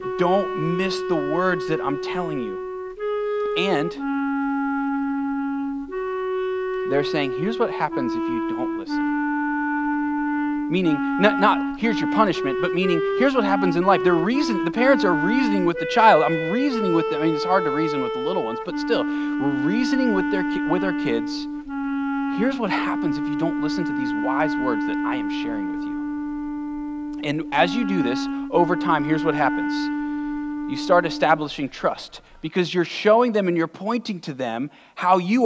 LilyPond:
\new Staff \with { instrumentName = "clarinet" } { \time 4/4 \tempo 4 = 61 fis'2. gis'4 | cis'2 fis'2 | e'4 d'2 cis'4 | d'8 fis'8 g'8 cis'8 fis'8 e'8 d'4 |
b'4 a'2 d'4~ | d'2 cis'4 d'4~ | d'1 | cis'4 d'2. | }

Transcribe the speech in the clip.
don't miss the words that I'm telling you. And they're saying, here's what happens if you don't listen. Meaning, not, not here's your punishment, but meaning, here's what happens in life. They're reason, the parents are reasoning with the child. I'm reasoning with them. I mean, it's hard to reason with the little ones, but still, we're reasoning with, their, with our kids Here's what happens if you don't listen to these wise words that I am sharing with you. And as you do this, over time, here's what happens. You start establishing trust because you're showing them and you're pointing to them how you